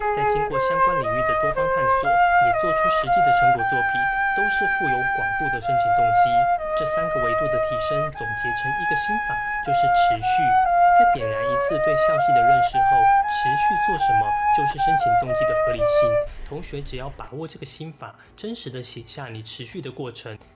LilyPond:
\new Staff \with { instrumentName = "flute" } { \time 4/4 \tempo 4 = 118 gis'4 c''4 dis''4 c''4 | f''4 dis''4 f''4 g''4~ | g''2. f''4~ | f''4 dis''2. |
gis''2. f''4 | fis''4 f''4 cis''4 dis''4 | f''4 g''4 gis''4. g''8 | gis''4 g''8 f''8 dis''4 d''4 | }